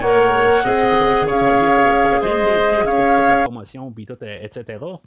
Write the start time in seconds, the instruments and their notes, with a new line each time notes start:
0.00 bassoon A#3, clarinet A#4, oboe C#5, flute F#5
0.63 bassoon C4, clarinet G#4, oboe D#5
1.26 bassoon C#4, oboe C#5, flute F5
2.20 bassoon G#3, oboe C5, flute D#5
2.85 bassoon C#4, oboe C#5, flute F5